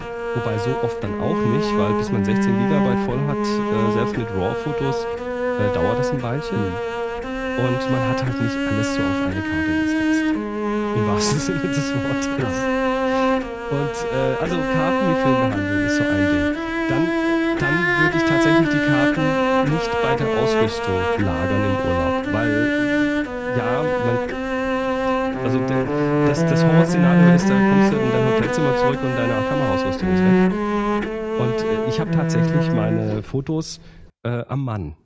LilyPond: \new Staff \with { instrumentName = "cello" } { \time 4/4 \tempo 4 = 58 ais4 gis4 g4 gis4 | ais4 b4 ais4 c'4 | cis'4 dis'4 gis4 cis'4 | c'4 ais4 c'4 d'4 |
e'4 f'8 e'8 d'8 c'8 ais8 a8 | ais8 c'4 d'4 b4 c'8~ | c'8 c8 d8 e8 f8 g8 a8 b8 | c'4 fis8 gis8 a4 e4 | }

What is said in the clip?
Wobei so oft dann auch nicht, weil bis man 16 Gigabyte voll hat, äh, selbst mit RAW-Fotos, äh, dauert das ein Weilchen. Mhm. Und man hat halt nicht alles so auf eine Karte gesetzt. Im wahrsten Sinne des Wortes. Ja. Und äh, also Karten wie Film behandeln ist so ein Ding. Dann, dann würde ich tatsächlich die Karten nicht bei der Ausrüstung lagern im Urlaub, weil ja, man also das, das Horrorszenario ist, da kommst du in dein Hotelzimmer zurück und deine Kameraausrüstung ist weg. Und äh, ich habe tatsächlich meine Fotos äh, am Mann.